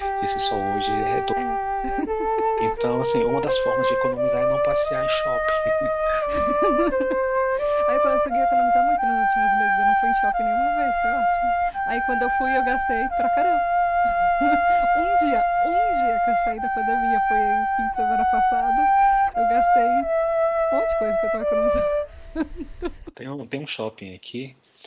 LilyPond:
\new Staff \with { instrumentName = "flute" } { \time 4/4 \tempo 4 = 87 g'2. a'4 | ais'4 c''4 d''4 dis''4~ | dis''4 d''4 c''4 d''4 | f''4 g''2 f''4~ |
f''4 g''2 f''4~ | f''1 | g''2 fis''4 g''4 | f''4 e''2 d''4 | }